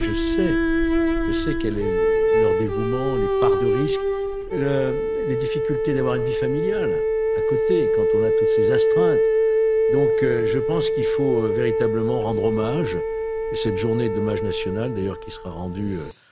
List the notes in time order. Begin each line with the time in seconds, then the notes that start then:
0.00 E4
1.80 A4
2.68 G4
4.49 A4